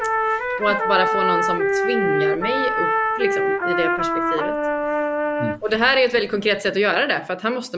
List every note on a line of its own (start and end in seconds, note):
0.00 0.39 A4
0.39 0.59 B4
0.61 0.79 C5
0.79 1.59 A4
1.59 2.39 G4
2.41 3.19 A4
3.19 3.59 G4
3.60 3.98 F4
3.98 4.38 E4
4.40 5.60 D4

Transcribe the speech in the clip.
Och att bara få någon som tvingar mig upp liksom, i det perspektivet. Mm. Och det här är ett väldigt konkret sätt att göra det för att här måste